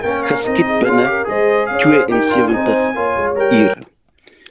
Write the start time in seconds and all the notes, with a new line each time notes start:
0.00 A#3 C#4 A#4 G5
0.22 F5
0.43 C4 D#4 D#5
0.67 G#4
0.84 C#4 F4 F5
1.05 G4 A#4
1.24 G#3 G#4 C5 D#5
1.66 C#4 C#5 F5
1.89 C5
2.09 D#4 G4 A#4 G5
2.30 D4 F4
2.47 D#4 G#5
2.54 C4 C5
2.94 A#3 F4 C#5
3.16 G#3
3.35 G3 A#4 G5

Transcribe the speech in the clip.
geskied binne 72 ure.